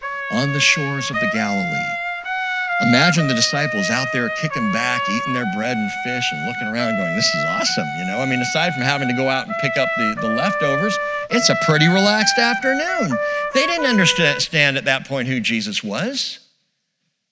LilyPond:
\new Staff \with { instrumentName = "trumpet" } { \time 4/4 \tempo 4 = 133 cis''2~ cis''8 dis''8 f''4~ | f''4 fis''4 f''4 dis''4~ | dis''2 cis''2 | fis''2. e''4~ |
e''4 fis''2.~ | fis''4 e''4. d''4.~ | d''4 e''4 fis''4 g''4 | fis''8 e''8 d''4 cis''8 b'4. | }